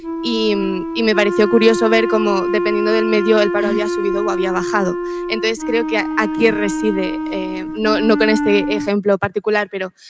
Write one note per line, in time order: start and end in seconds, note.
0.00 1.10 E4
1.10 5.55 F4
5.56 7.78 D#4
7.80 8.89 D4